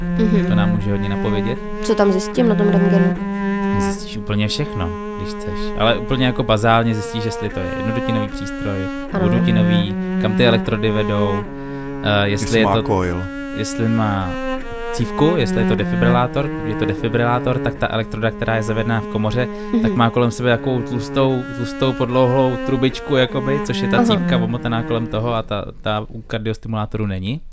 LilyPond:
\new Staff \with { instrumentName = "cello" } { \time 4/4 \tempo 4 = 76 f4 g4 gis4 f4 | g4 gis2.~ | gis8 ais4 c'4 cis'4 f8~ | f8 fis4 gis4 cis4.~ |
cis8 cis'4. c'8 ais8 gis8 fis8 | f8 dis4 cis4 gis4.~ | gis2 cis4 cis'4 | c'4 ais8 gis8 g8 f8 dis4 | }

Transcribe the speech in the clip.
mhm. To nám může hodně napovědět. co tam zjistím na tom rentgenu? Zjistíš úplně všechno, když chceš. Ale úplně jako bazálně zjistíš, jestli to je jednodutinový přístroj, dvoudutinový, kam ty elektrody vedou, uh, jestli, Jestli je má to, coil. jestli má cívku, jestli je to defibrilátor, pokud je to defibrilátor, tak ta elektroda, která je zavedená v komoře, Mhm. tak má kolem sebe takovou tlustou, tlustou podlouhlou trubičku, jakoby, což je ta Aha. cívka omotaná kolem toho a ta, ta u kardiostimulátoru není.